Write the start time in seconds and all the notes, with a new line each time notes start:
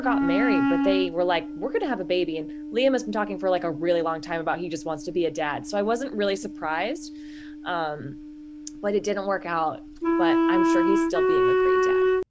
0.00 C#4
1.09 D4
10.01 E4
11.12 F#4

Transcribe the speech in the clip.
got married, but they were like, we're gonna have a baby. And Liam has been talking for like a really long time about he just wants to be a dad. So I wasn't really surprised. Um, but it didn't work out. But I'm sure he's still being a great dad.